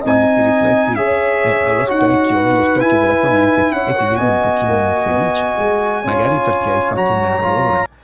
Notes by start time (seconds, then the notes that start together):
0.00 C4 D#4 D#5 G#5
0.95 C#4 G#4 C#5 E5
1.87 D#4 F#4 F#5
2.34 B4
2.79 E4 G#5
3.25 D#4
3.70 C#4 C#5 F#5
3.96 F#4
4.16 B3 D#5 G#5
4.67 A#3
5.08 B3
5.58 G#3
6.02 C#4 F4 C#5
6.94 F#3 F#4 A#5
7.42 F4